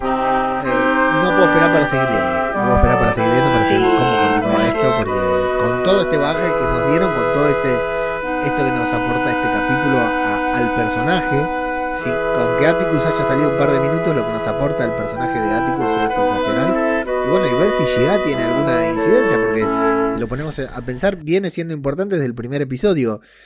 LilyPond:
<<
  \new Staff \with { instrumentName = "flute" } { \time 4/4 \tempo 4 = 95 g'4 c''4 d''4 e''4 | d''4 g''4 fis''4 e''4 | dis''4. e''2~ e''8~ | e''4 fis''2.~ |
fis''2. e''4~ | e''1 | g''4 fis''4 e''4 dis''4~ | dis''4 e''4 cis''4 a'4 | }
  \new Staff \with { instrumentName = "oboe" } { \time 4/4 dis'4 g'2.~ | g'8 a'8 b'4 c''4 b'8 c''8 | b'1~ | b'1~ |
b'1~ | b'1~ | b'4 c''8 b'4 a'8 b'4~ | b'2 a'4 e'4 | }
  \new Staff \with { instrumentName = "clarinet" } { \time 4/4 c'4 dis'4 d'4 c'4 | b4 e'4. dis'8 e'8 a'8 | fis'2 gis'2~ | gis'4 dis'2.~ |
dis'2. gis'4~ | gis'1 | e'4. dis'8 e'4 fis'4~ | fis'4 e'2 cis'4 | }
  \new Staff \with { instrumentName = "bassoon" } { \time 4/4 c4 c'4 b4 c'4 | g8 fis8 e4 a4 g8 a8 | b4 b,4 e2~ | e4 b2.~ |
b2. e4~ | e1~ | e4 a8 b8 c'4 b4~ | b4 gis8 e8 a4 a,4 | }
>>